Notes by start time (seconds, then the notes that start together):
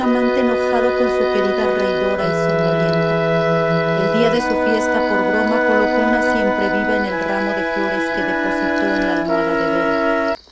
0.00 B3 F#4 B4 D#5
2.17 E3 G#4 E5
4.35 B3 D#4 F#5
7.06 E4 G#5
8.18 D4
9.25 C#4 A#4 E5